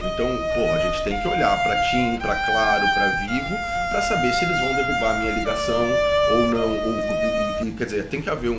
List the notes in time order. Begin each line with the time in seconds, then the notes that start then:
0.00 D#5
1.10 F5
2.19 G5
3.27 F5
5.45 D5
6.55 D#5